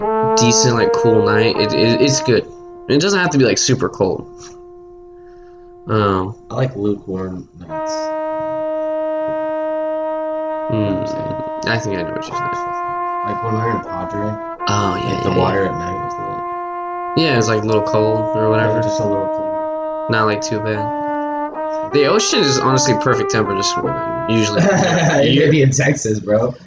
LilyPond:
\new Staff \with { instrumentName = "trombone" } { \time 4/4 \tempo 4 = 78 a4 ais4 dis'4 f'4~ | f'1~ | f'2 dis'2~ | dis'1 |
f'2 e'4 f'4~ | f'2. dis'4~ | dis'2. d'4 | dis'8 g'8 gis'8 d'8 g'8 f'8 e'4 | }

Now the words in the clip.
decent like cool night, it, it it's good. It doesn't have to be like super cold. Um, I like lukewarm nights. And, like, warm. hmm, I'm saying? I think I know what you're saying. Like when we were in Padre, Oh yeah, like yeah, the yeah. water at night was lit. Yeah, it's like a little cold or whatever. Yeah, just a little cold. Not like too bad. The ocean is honestly perfect temperature to swim in. Usually. you're be in Texas, bro.